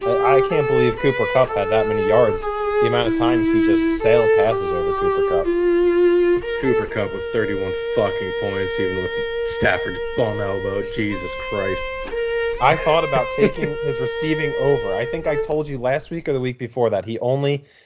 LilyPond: \new Staff \with { instrumentName = "viola" } { \time 4/4 \tempo 4 = 124 g'4 a'4 b'4 a'4~ | a'4 gis'4~ gis'16 e'4.~ e'16~ | e'16 a'4 g'2 f'8.~ | f'4~ f'16 ais'8 a'8 ais'4.~ ais'16~ |
ais'1~ | ais'2. c''4~ | c''4 ais'4 c''2 | ais'2.~ ais'8 a'8 | }